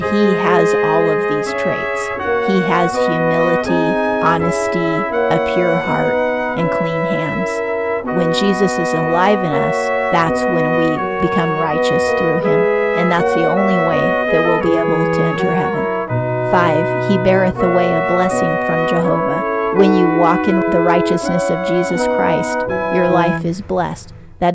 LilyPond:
<<
  \new Staff \with { instrumentName = "trumpet" } { \time 4/4 \tempo 4 = 82 dis''2 e''4 fis''4 | dis''4 gis''4 e''4 fis''4~ | fis''4 e''2 dis''4~ | dis''4 e''4 dis''4 cis''4 |
dis''4 e''4 fis''8 e''8 dis''4 | cis''2 b'2 | e''4 dis''4 cis''4 b'4~ | b'4 fis''2 gis''4 | }
  \new Staff \with { instrumentName = "horn" } { \time 4/4 c''2 cis''2 | b'4 gis'2 cis''4 | b'2 ais'4 b'4~ | b'4 cis''4 b'4 ais'4 |
b'2 cis''4. b'8~ | b'4 ais'4 fis'2 | cis''4. b'4 a'4 gis'16 fis'16 | gis'4 cis''4 b'2 | }
  \new Staff \with { instrumentName = "trombone" } { \time 4/4 gis'2. fis'4~ | fis'4 dis'4 e'2 | dis'4 e'2 fis'4~ | fis'1~ |
fis'4 gis'4 fis'4. gis'16 a'16 | gis'4 fis'8 e'8 dis'2 | fis'2 e'4 fis'4 | e'2 dis'4 e'4 | }
  \new Staff \with { instrumentName = "tuba" } { \time 4/4 gis2 cis'4 ais4 | b4 c'4 cis'4 ais4 | b4 cis'2 b4~ | b4 ais4 b4 fis4 |
b8 ais8 gis4 ais4 b4 | e4 fis4 b,2 | ais4 b4 cis'4 dis'4 | e'4 cis'4 b4 fis8 e8 | }
>>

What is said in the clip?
he has all of these traits. He has humility, honesty, a pure heart, and clean hands. When Jesus is alive in us, that's when we become righteous through him. And that's the only way that we'll be able to enter heaven. 5. He beareth away a blessing from Jehovah. When you walk in the righteousness of Jesus Christ, your life is blessed. That